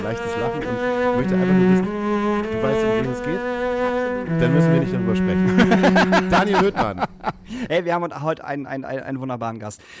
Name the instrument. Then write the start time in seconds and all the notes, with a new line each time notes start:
cello
0.00 A#3
0.64 B3
1.23 F#3
1.83 G#3
2.44 A3
3.04 B3
4.27 E3
4.83 F#3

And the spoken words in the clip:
leichtes Lachen und möchte einfach nur wissen, du weißt, um wen es geht? Absolut. Dann müssen wir nicht darüber sprechen. Daniel Hüttmann. Hey, wir haben heute einen, einen, einen, wunderbaren Gast.